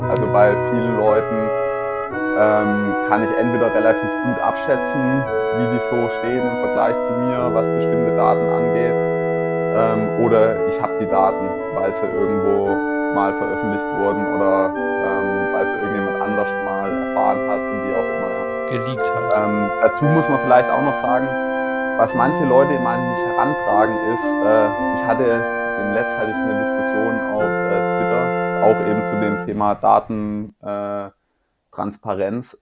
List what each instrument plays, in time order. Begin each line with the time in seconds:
0.00 tuba B2, trombone D#4, horn F#4, trumpet B4
1.04 tuba C#4, trombone G#4, horn C#5, trumpet E5
2.10 tuba D#4, trombone F#4, horn B4, trumpet F#5
3.16 tuba E4, trombone E4, trumpet G#5
3.70 tuba D#4
4.21 tuba C#4, horn C#5
4.74 tuba B3
5.26 tuba A3, trumpet F#5
6.32 tuba B3, trombone D#4, horn B4
6.82 trumpet E5
7.36 tuba E3, trombone B3, horn G#4
10.52 tuba A3, trombone C#4, horn A4
11.06 tuba B3, trombone D4
11.55 tuba C#4, trombone E4
12.10 tuba A3, trombone C#4
12.63 trombone D4, tuba D4, trumpet F#5
14.71 tuba B3, horn G4, trumpet G5
15.80 tuba G3, trombone G4, horn B4
16.83 tuba C4, horn C5, trumpet E5
17.91 tuba A#3
18.94 tuba A3, trombone F4, trumpet F5
19.99 tuba A#3, horn D5, trumpet G5
21.04 tuba C4, trombone E4, horn C5
22.08 tuba F3, trombone F4, trumpet A5
23.16 tuba F4
23.70 tuba E4
24.20 tuba D4, horn D5
24.77 tuba C4
25.28 tuba A#3, trumpet G5
26.30 tuba C4, trombone E4, horn C5
27.38 tuba F3, trombone A4, trumpet F5